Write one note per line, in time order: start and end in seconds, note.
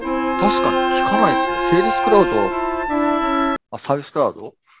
0.00 1.43 C4
0.00 0.35 E4
0.00 2.86 C5
0.00 0.74 G#5
0.35 1.06 F4
0.74 1.45 G5
1.11 1.45 E4
1.43 2.50 F4
1.43 2.88 F4
1.43 1.81 G#5
1.81 2.15 G5
2.15 3.56 A5
2.50 2.85 E4
2.87 3.21 D4
2.87 3.56 E4
2.87 3.56 E5
3.21 3.56 C#4